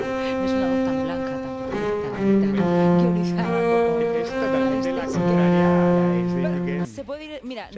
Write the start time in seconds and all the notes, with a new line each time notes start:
0.00 C4
1.73 G#3
2.17 G3
2.58 F3
3.44 A#3
4.28 C4
5.14 F3